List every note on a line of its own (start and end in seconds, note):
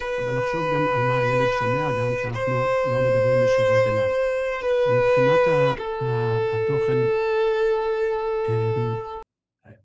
0.00 2.30 B4
2.34 4.62 C5
4.62 5.77 B4
5.77 9.23 A4